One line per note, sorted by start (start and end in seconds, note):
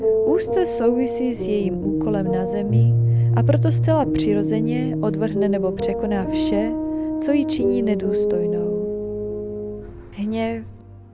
0.00 0.44 A3
0.46 1.35 A#3
1.38 1.59 F#3
1.59 1.81 F3
1.81 2.24 D#3
2.24 2.68 A#3
2.68 4.01 A#2
4.02 5.33 D#3
5.33 5.77 G3
5.78 6.23 A#3
6.23 7.57 D#4
7.59 8.01 G3
8.01 9.79 G#3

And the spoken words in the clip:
úzce souvisí s jejím úkolem na zemi a proto zcela přirozeně odvrhne nebo překoná vše, co ji činí nedůstojnou. hněv,